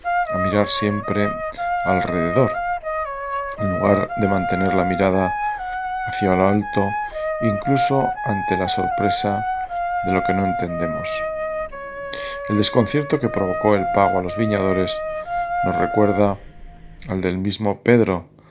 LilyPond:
\new Staff \with { instrumentName = "flute" } { \time 4/4 \tempo 4 = 118 f''8 dis''8 cis''4 dis''4 f''4 | dis''4 f''8 dis''8 cis''4 dis''4 | f''2 gis''4 fis''4~ | fis''4 gis''4 dis''4 f''8 fis''8 |
gis''4 fis''8 f''8 fis''4 f''4~ | f''4 dis''2 cis''4~ | cis''2 dis''4 f''4 | dis''2 f''2 | }